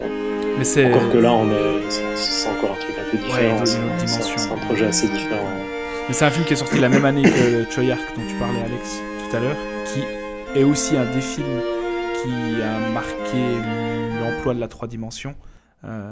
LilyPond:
<<
  \new Staff \with { instrumentName = "violin" } { \time 4/4 \tempo 4 = 132 gis'2 dis''2 | f''2 g''2 | f''2 g''2 | f''1 |
g''2 ais''4 gis''4~ | gis''2. f''4~ | f''4 d''4 f''4 g''4~ | g''4 f''2 g''4 | }
  \new Staff \with { instrumentName = "violin" } { \time 4/4 dis'2~ dis'8 f'8 g'4 | c''4 ais'2 c''4~ | c''4 ais'2.~ | ais'1~ |
ais'2. c''4~ | c''1~ | c''4 ais'2. | c''2 ais'2 | }
  \new Staff \with { instrumentName = "viola" } { \time 4/4 c'2 ais4 dis'4~ | dis'4 d'4 dis'2~ | dis'4 d'4 dis'2 | d'1 |
dis'1~ | dis'2. c'4~ | c'4 f'2 dis'4~ | dis'2 d'4 ais4 | }
  \new Staff \with { instrumentName = "cello" } { \time 4/4 gis2 g8 f8 dis4 | gis4 ais4 dis'8 d'8 c'8 ais8 | gis8 f8 ais4 dis8 f8 g8 dis8 | ais1 |
dis'2 g4 gis4~ | gis2. a4~ | a4 ais2 dis'8 d'8 | c'8 ais8 gis4 ais4 dis4 | }
>>